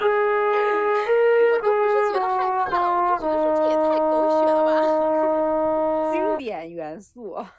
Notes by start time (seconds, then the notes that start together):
0.00 G#4
1.06 A#4
1.62 G#4
2.13 F#4
2.70 F4
3.20 D#4